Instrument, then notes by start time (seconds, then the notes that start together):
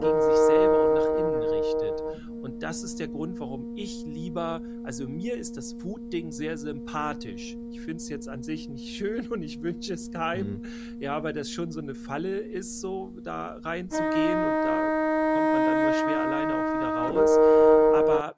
bassoon
0.00 D#3
2.14 A#3
13.90 D#4
17.13 D#3